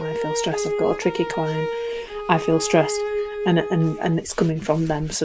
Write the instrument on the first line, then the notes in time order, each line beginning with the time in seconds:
violin
0.00 A#4
0.51 G#4
1.02 A#4
2.08 G#4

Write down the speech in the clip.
I feel stressed. I've got a tricky client, I feel stressed. And, and, and it's coming from them, so